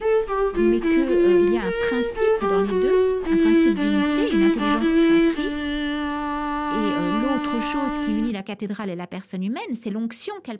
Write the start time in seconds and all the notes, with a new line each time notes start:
0.00 A4
0.27 G4
0.54 F4
0.82 E4
1.07 F4
1.61 A#4
2.16 A4
2.40 G4
2.69 F#4
3.25 E4
3.76 D4
4.30 E4
4.58 D4
4.80 E4
5.35 D4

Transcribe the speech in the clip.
mais qu'il euh, y a un principe dans les deux, un principe d'unité, une intelligence créatrice, et euh, l'autre chose qui unit la cathédrale et la personne humaine, c'est l'onction qu'elles